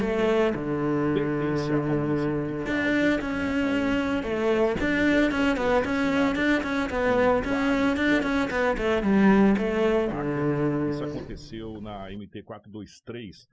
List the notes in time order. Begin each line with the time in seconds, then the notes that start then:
0.00 A3
0.54 D3
2.66 D4
3.21 C#4
4.23 A3
4.80 D4
5.31 C#4
5.57 B3
5.84 C#4
6.35 D4
6.63 C#4
6.90 B3
7.44 C#4
7.96 D4
8.22 C#4
8.50 B3
8.77 A3
9.02 G3
9.57 A3
10.11 D3